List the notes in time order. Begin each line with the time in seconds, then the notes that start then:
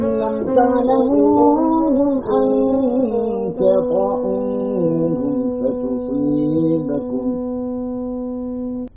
0.00 C#4
0.46 C4
0.88 A#3
1.10 G#3
1.36 A#3
1.55 C4
1.77 C#4
2.25 G#3
2.67 C#4
3.10 A#3
3.56 B3